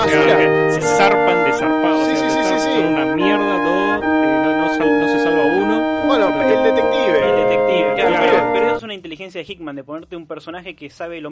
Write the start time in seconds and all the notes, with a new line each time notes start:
0.00 D#3 A#3 G4 D#5
0.78 A#3 D4 A#4 F5
1.58 D#4 G5
3.18 D4 F4 G#5
4.00 D#4 G5
4.77 A#3 D4 G#5
5.58 D#4 G5
6.00 D4
6.40 C4 C5
6.79 A#3
7.20 G#3 F5
7.98 A#3 D4 A#4